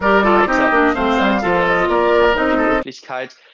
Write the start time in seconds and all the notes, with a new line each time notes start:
0.00 G3 G4 A#4 D5
0.23 F4 A4
0.46 C4 D#4 G4 D#5
0.70 A#3 D4
0.94 A3 C4 C5 F5
1.20 G3
1.41 F3 F4 A4
1.66 D#5
1.88 A#3 A#4 D5
2.33 C4 D#4 D#5
2.57 A4